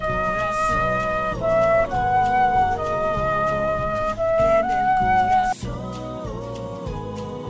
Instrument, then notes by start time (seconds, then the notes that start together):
flute
0.00 D#5
1.40 E5
1.88 F#5
2.77 D#5
4.17 E5
4.62 F#5